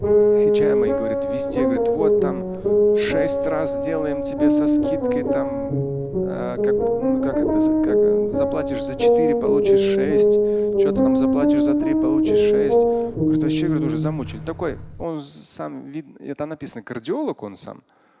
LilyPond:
\new Staff \with { instrumentName = "tuba" } { \time 4/4 \tempo 4 = 137 gis2 cis'4. c'8 | ais8 gis8 fis4 gis4 cis'4~ | cis'2 d'4 cis'8 b8 | cis'4 cis4 fis4 gis8 ais8 |
c'8 cis'16 d'16 dis'4 gis4 cis'4~ | cis'8 ais4 gis8 g4 gis4~ | gis8 g8 c'4 d'4 dis'4 | gis4 ais4 dis2 | }